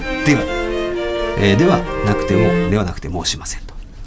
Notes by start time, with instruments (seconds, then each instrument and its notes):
0.00 cello C4, viola D#4, violin C5 G5
0.25 cello A#3
0.46 cello A3, viola F4, violin F5
0.70 violin D#5
0.93 cello A#3, violin A#4 D5
1.17 cello A3
1.36 cello G3, viola D#4, violin D#5
1.58 cello F3, viola F4, violin D5
1.82 cello D#3, viola G4, violin C5
2.28 cello F3, viola F4, violin A4
2.52 viola D#4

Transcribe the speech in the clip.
では、えーではなくてもではなくて申しませんと。